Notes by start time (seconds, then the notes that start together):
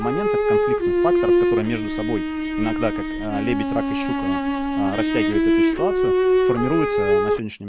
0.00 G#4
0.80 F4
1.65 D#4
3.29 C#4
4.92 D#4
5.32 E4
5.76 F#4
6.56 G#4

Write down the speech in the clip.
моментах, конфликтных факторов, которые между собой иногда, как а, лебедь, рак и щука, а, растягивают эту ситуацию, формируется на сегодняшний